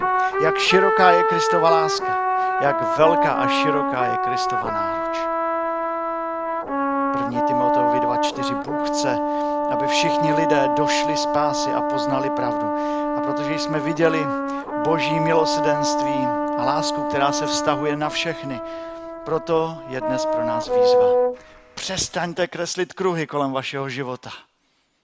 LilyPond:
\new Staff \with { instrumentName = "trombone" } { \time 4/4 \tempo 4 = 90 fis'8 g'8 a'4. g'8 fis'4 | e'8 d'8 cis'4 fis'4 e'4~ | e'2 cis'4 d'4~ | d'8 cis'8 d'2.~ |
d'1~ | d'4 cis'4 d'2~ | d'2. e'4~ | e'2 dis'4 b4 | }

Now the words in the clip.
Jak široká je Kristova láska, jak velká a široká je Kristova náruč. První Timoteovi 2.4. Bůh chce, aby všichni lidé došli z pásy a poznali pravdu. A protože jsme viděli boží milosedenství a lásku, která se vztahuje na všechny, proto je dnes pro nás výzva. Přestaňte kreslit kruhy kolem vašeho života.